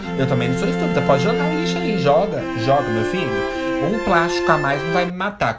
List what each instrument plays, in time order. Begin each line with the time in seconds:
0.00 cello F3, viola C4, violin A4 F5
2.36 cello C4, viola E4, violin C5 G5
2.75 cello D4, viola F4
3.14 cello E4, viola G4
3.53 cello C4, viola E4
3.91 cello F4, viola F4, violin A5
4.68 cello E4, viola G4, violin G5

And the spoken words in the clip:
Eu também não sou estúpida. Pode jogar o lixo aí, joga, joga, meu filho. Um plástico a mais não vai me matar.